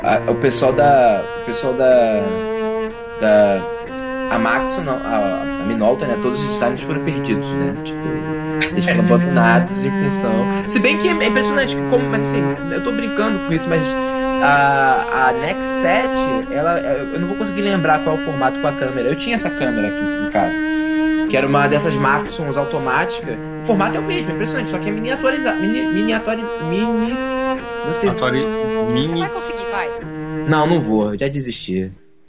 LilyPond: \new Staff \with { instrumentName = "cello" } { \time 4/4 \tempo 4 = 62 ais,4 ais4 a4 ais4 | c'4 cis'4 gis4 cis4 | dis4 f4 g4 gis4 | cis4 cis'4 c'4 ais4 |
c'4 cis'2. | d'4 dis'4 gis4 ais4 | dis2 dis'4 ais4 | c'8 ais8 a4 ais4 dis4 | }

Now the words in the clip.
a- o pessoal da. O pessoal da. Da. A Maxon, a, a Minolta, né? Todos os designs foram perdidos, né? Tipo, eles foram abandonados em função. Se bem que é impressionante, que como, mas assim, eu tô brincando com isso, mas a, a Nex 7, ela, eu não vou conseguir lembrar qual é o formato com a câmera. Eu tinha essa câmera aqui em casa. Que era uma dessas Maxons automática. O formato é o mesmo, impressionante, só que é miniaturizado. Mini, miniaturiz, mini. Vocês. Atari Você Mini. vai conseguir, vai. Não, não vou, já desisti. É